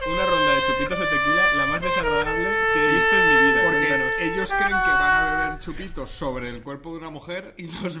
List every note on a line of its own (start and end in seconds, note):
0.00 0.89 C5
0.89 1.79 D5
1.81 2.03 C5
2.03 2.24 A#4
2.24 4.48 A4
4.49 4.70 G4
4.70 5.59 F#4